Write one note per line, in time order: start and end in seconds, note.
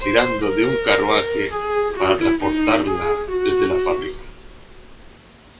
0.00 0.41 C5
0.41 1.50 A#4
1.50 1.94 G#4
1.96 2.18 F#4
2.19 2.39 E4
2.39 2.83 D#4
2.86 3.28 G#4
3.28 4.15 F#4